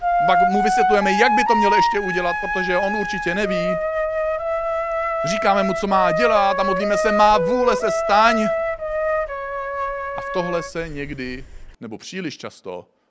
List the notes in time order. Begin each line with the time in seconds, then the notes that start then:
0.00 F5
0.48 F#5
0.99 G#5
1.46 A#5
1.94 G#5
3.41 D#5
4.38 E5
5.86 D#5
6.34 C#5
6.80 D#5
7.33 B4
7.80 E5
8.78 D#5
9.27 C#5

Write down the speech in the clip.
Pak mu vysvětlujeme, jak by to měl ještě udělat, protože on určitě neví. Říkáme mu, co má dělat a modlíme se, má vůle se staň. A v tohle se někdy, nebo příliš často,